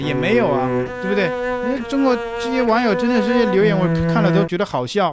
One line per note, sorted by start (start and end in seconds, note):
0.02 0.86 B2
0.86 1.75 B3
1.79 2.68 A#3
2.69 3.59 B3
3.59 4.48 E3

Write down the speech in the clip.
也没有啊，对不对？那中国这些网友真的是留言，我看了都觉得好笑。